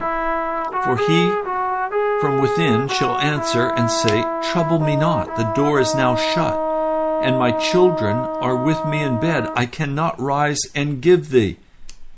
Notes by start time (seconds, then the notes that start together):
0.00 E4
0.72 F#4
0.96 G#4
1.44 F#4
1.91 G#4
2.88 F#4
3.35 E4
4.79 D#4
5.26 E4
5.74 D#4